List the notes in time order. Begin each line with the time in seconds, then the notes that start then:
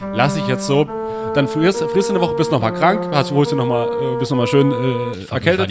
0.00 G3
0.86 A3
1.72 A#3
2.58 F3
3.43 A#3
4.29 B3